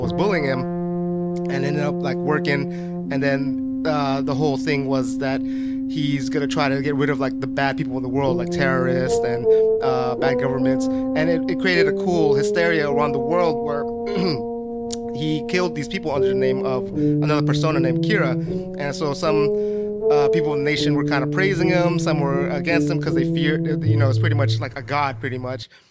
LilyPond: \new Staff \with { instrumentName = "tuba" } { \time 4/4 \tempo 4 = 78 f1 | c'1~ | c'2~ c'8. f4 ais16~ | ais16 a8 ais8 b8 c'4. g8 gis16~ |
gis8. ais2.~ ais16~ | ais4 g4 d4 e4 | fis4 gis4 a4 d4 | e4 f8 d8 e4 a,4 | }